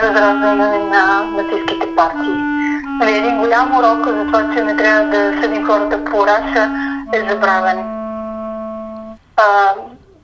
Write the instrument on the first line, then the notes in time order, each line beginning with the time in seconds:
clarinet
0.02 C#4
0.69 E4
2.11 D4
2.81 C#4
3.54 D4
6.36 C#4
7.04 A3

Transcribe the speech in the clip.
възраждане на нацистските партии. Нали, един голям урок за това, че не трябва да съдим хората по раса е забравен. А,